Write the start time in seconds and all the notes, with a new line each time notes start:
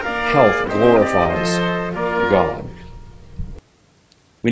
0.00 A#3 A#4 D5 F5
0.33 G#4
0.67 C4 G4 C5 D#5
1.01 D5
1.28 F3 A4 C5
1.93 A#3 F4 A#4 D5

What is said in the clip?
health glorifies God. We